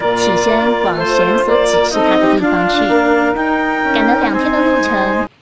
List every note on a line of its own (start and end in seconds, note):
0.00 0.46 A#2
0.00 1.91 F4
0.00 0.94 A#4
0.00 0.96 D5
0.46 0.94 A#3
0.94 1.42 A3
0.94 1.45 C5
0.94 1.68 C5
1.46 1.92 A#3
1.46 1.90 D5
1.68 1.92 A#4
1.90 2.39 C4
1.90 2.39 D#4
1.90 2.16 A4
1.90 2.38 D#5
2.16 2.40 G4
2.39 2.87 D4
2.39 3.35 D4
2.39 2.88 F4
2.39 3.35 F5
2.88 3.33 A#3
2.88 4.31 A#4
3.33 3.81 D#4
3.33 5.27 D#4
3.33 4.31 G5
3.84 4.32 C#4
4.31 4.80 C4
4.31 5.27 C5
4.31 5.27 G#5
4.80 5.27 G#3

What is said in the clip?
起身往神所指示他的地方去。赶了两天的路程，